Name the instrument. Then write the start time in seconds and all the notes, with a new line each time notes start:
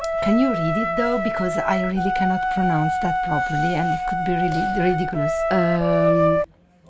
flute
0.00 E5
1.94 F#5
5.13 E5
5.79 D5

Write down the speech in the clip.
can you read it though? Because I really cannot pronounce that properly and it could be really ridiculous. Ähm,